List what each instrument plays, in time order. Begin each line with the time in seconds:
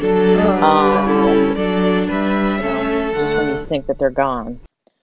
0.00 cello F#3, viola D4, violin A4
0.51 cello G3, violin G4 B4
1.05 viola C#4, violin E4 A4
1.55 cello F#3, viola D4, violin A4 D5
2.07 cello G3, violin B4 E5
2.60 cello A3, viola C#4, violin A4
3.12 cello D3, viola A3, violin F#5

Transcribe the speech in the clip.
Oh, um you know just when you think that they're gone